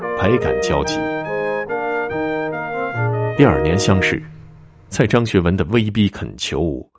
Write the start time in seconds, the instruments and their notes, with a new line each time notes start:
0.00 tuba A#3, trombone F4, horn A#4, trumpet D5
0.23 tuba G#3
0.39 tuba G3, trombone A#3, trumpet D#5
0.63 tuba F3
0.82 tuba D#3, trombone D#4, trumpet G5
1.24 tuba G#3, horn C5, trumpet G#5
1.67 tuba A#3, trombone D4, horn A#4, trumpet F5
2.09 tuba D#3, trombone D#4, trumpet G5
2.51 tuba A#3, trumpet F5
2.72 trombone C4
2.93 tuba A#2, trombone D4, horn G#4
3.12 trumpet D#5
3.34 tuba D#3, trombone A#3, horn F#4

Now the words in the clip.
百感交集。第二年乡试，在张学文的威逼恳求。